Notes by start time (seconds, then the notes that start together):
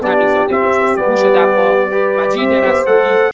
0.00 B3 D4 G4 D5
0.49 C4 E5
0.96 G3 B3 D5
1.91 G4 B4
2.37 C4 C5 E5
2.65 B3
2.85 A3 A4 F#5